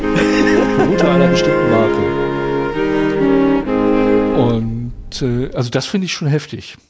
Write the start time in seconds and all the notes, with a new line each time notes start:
0.00 G#2 C4 D#4 G#4
0.89 F3 G#3 F4 C5
1.36 D#3
1.83 C#3 A#4
2.72 D#3 G3 D#4
3.19 C#4
3.64 G#2 D#3 C4 G#4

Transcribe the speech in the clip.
für Router einer bestimmten Marke. Und äh, also das finde ich schon heftig.